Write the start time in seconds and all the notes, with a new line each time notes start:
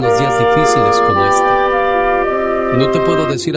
0.00 A#3 A#4 D5 F5
0.58 G#4
1.13 B3 G4 G5
1.71 F5
2.23 C4 D#5
2.79 C5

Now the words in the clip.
los días difíciles como este. No te puedo decir